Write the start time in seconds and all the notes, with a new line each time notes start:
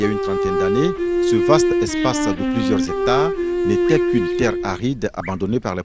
0.00 G4
0.97 F4
1.88 D#4
2.11 D4
2.37 C4
2.87 G4
3.35 F4